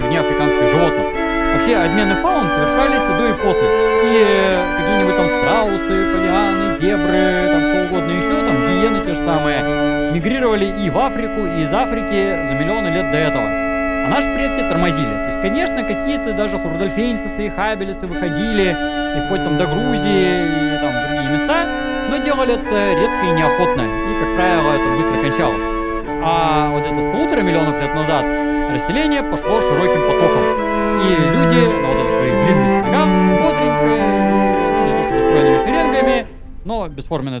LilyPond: <<
  \new Staff \with { instrumentName = "violin" } { \time 4/4 \tempo 4 = 53 d''4 e''8 fis''8 g''4 fis''4 | g''8 fis''8 e''4 fis''4 e''4 | fis''4 e''2.~ | e''1 |
fis''1 | gis''4 a''2 fis''4~ | fis''2 d''4 e''4 | c''4 d''4 b'4 a'8 b'16 c''16 | }
  \new Staff \with { instrumentName = "flute" } { \time 4/4 a'2 d''4 c''4 | b'4 a'2.~ | a'1~ | a'1~ |
a'1 | b'4 cis''2 a'4~ | a'2 b'2~ | b'8 a'16 g'16 a'4 g'2 | }
  \new Staff \with { instrumentName = "viola" } { \time 4/4 fis'4 e'4 d'4 a'4 | d'4 e'4 d'4 cis'4 | d'4 cis'2.~ | cis'1 |
d'1~ | d'4 e'2 d'4~ | d'2 fis'4 e'4~ | e'4 d'2 e'8 c'8 | }
  \new Staff \with { instrumentName = "cello" } { \time 4/4 d'4 cis'4 b4 a4 | b4 cis'4 d'4 a4 | d4 a2.~ | a1 |
d'4 d4 d'4 c'4 | b4 a2 d4 | d'2 b8 a8 gis8 e8 | a8 g8 fis8 d8 g8 a8 c'8 a8 | }
>>